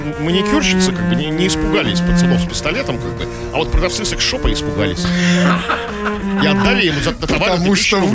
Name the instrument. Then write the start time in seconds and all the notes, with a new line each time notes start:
cello
0.02 A#3
0.30 G#3
0.61 F#3
0.93 F3
1.22 D#3
1.84 F3
2.49 A#2
4.33 D3
4.96 F3
5.58 A#3
5.89 G#3
6.21 G3